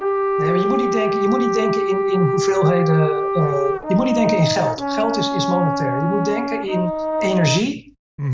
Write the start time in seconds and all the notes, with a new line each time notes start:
0.00 G4
3.82 D#4
4.77 C#4
6.67 D#4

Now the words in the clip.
Nee, maar je moet niet denken, je moet niet denken in, in hoeveelheden. Uh, je moet niet denken in geld. Geld is, is monetair. Je moet denken in energie mm.